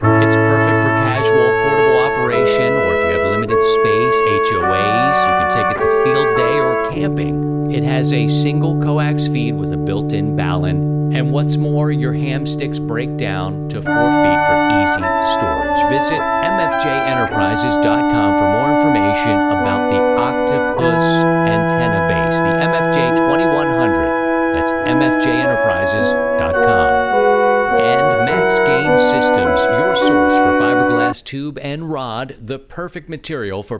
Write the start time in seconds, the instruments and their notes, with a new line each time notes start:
0.01 tuba A2, trombone C#4, horn E4, trumpet A4
1.13 tuba A3, trombone E4, horn A4, trumpet C#5
2.29 tuba G#3, horn B4, trumpet E5
3.46 tuba A3, horn A4, trumpet C#5
4.59 tuba F#3, trombone F#4, trumpet D5
5.76 tuba A3, trombone G4, trumpet C#5
6.35 trombone E4
6.92 tuba D3, trombone F#4, trumpet D5
13.84 tuba D4, trombone D4, trumpet F#5
14.98 tuba C#4, trombone E4, trumpet A5
15.58 trombone D4
16.18 trombone E4
16.71 trumpet G5
17.30 trombone D4, tuba D4, trumpet F#5
19.59 tuba B3, horn B4
20.78 tuba E3, trombone E4, trumpet G#5
23.08 tuba E4
24.82 tuba D#4
25.37 tuba C#4, horn C#5
25.98 tuba B3
26.52 tuba A#3, trombone F#4, trumpet F#5
27.10 tuba G#3, horn B4
27.69 tuba A#3, horn C#5
28.26 tuba F#3, trombone E4, horn A#4
28.83 tuba B3, trombone D4, horn B4
29.43 tuba C#4, trombone E4
29.99 tuba D4, trombone F#4